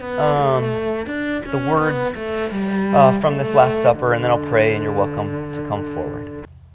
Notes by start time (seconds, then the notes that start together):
0.00 B3
0.38 A3
1.06 D4
1.45 C#4
1.77 B3
2.15 A3
2.50 G3
3.22 A3
3.93 D3